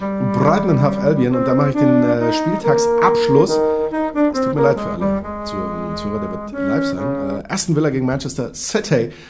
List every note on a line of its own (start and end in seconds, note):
0.00 1.26 G3
1.31 1.73 C4
1.73 2.17 D4
2.19 2.62 D#4
2.62 3.46 A#3
3.46 3.90 D#3
3.90 4.12 D#4
4.14 4.32 D4
4.32 4.54 C4
4.57 4.75 A#3
4.75 4.96 G#3
5.00 5.22 G3
5.22 6.51 G#3
6.51 6.95 C#4
6.95 7.39 C#3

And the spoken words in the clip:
Brighton and Hove Albion. Und da mache ich den äh, Spieltagsabschluss. Es tut mir leid für alle Zuhörerinnen und Zuhörer, der wird live sein. Äh, Aston Villa gegen Manchester City